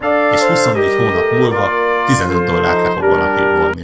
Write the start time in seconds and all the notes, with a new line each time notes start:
0.00 D4 A4 D5 F5
0.40 C5
0.74 G3 G4 A#4 D#5
1.11 A3
1.50 A#3 F4 D5
2.23 F3 A4 C5
2.65 D#4
2.97 G3 D4 G4 A#4